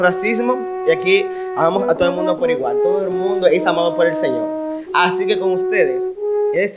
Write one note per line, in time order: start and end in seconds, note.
0.01 1.73 F#4
1.73 1.95 B3
1.96 2.15 C#4
2.15 2.36 D#4
2.38 2.59 B3
2.60 3.02 G#4
3.02 3.45 F#4
3.45 4.85 D#4
4.86 6.15 F#4
6.15 6.56 G#4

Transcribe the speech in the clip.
racismo y aquí amamos a todo el mundo por igual. Todo el mundo es amado por el Señor. Así que con ustedes es